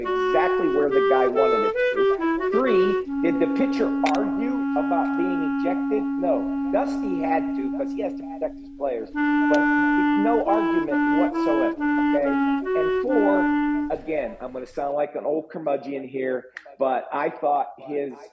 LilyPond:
\new Staff \with { instrumentName = "clarinet" } { \time 4/4 \tempo 4 = 138 fis'2 g'4 a'4 | b'8 g'8 e'8 fis'16 g'16 fis'4 cis'4~ | cis'1~ | cis'1~ |
cis'1~ | cis'4 d'2. | e'4 d'4 e'4 d'4 | cis'4 fis'4 d'2 | }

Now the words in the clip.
exactly where the guy wanted it to. Three, did the pitcher argue about being ejected? No. Dusty had to because he has to protect his players, but no argument whatsoever. Okay. And four, again, I'm going to sound like an old curmudgeon here, but I thought his,